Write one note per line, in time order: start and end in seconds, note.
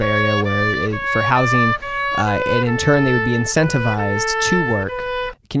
0.00 0.44 C#5
0.44 0.88 D5
0.91 1.33 C#5
1.33 1.78 D5
1.81 2.25 C#5
2.25 2.65 B4
2.65 3.54 A4
3.57 3.97 B4
3.97 4.86 A4
4.88 5.32 B4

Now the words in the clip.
area where it, for housing, uh, and in turn they would be incentivized to work. Can